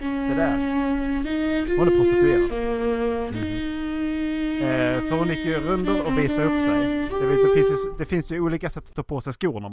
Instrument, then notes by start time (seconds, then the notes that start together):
viola
0.00 C#4
1.24 D#4
1.67 F4
2.50 A#3
3.34 D#4
5.84 D4
6.05 C4
6.27 D4
7.10 G4